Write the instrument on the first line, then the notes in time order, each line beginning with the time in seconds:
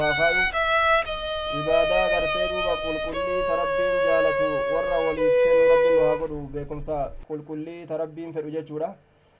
violin
0.00 F#5
0.53 E5
1.05 D#5
3.13 C#5
5.17 B4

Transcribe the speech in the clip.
haa kaayu cibaadaa gartee duuba qulqullii ta jaalatu warra waliif kennu rabbiin nu haa godhu beekumsa qulqullii ta fedhu jechuudha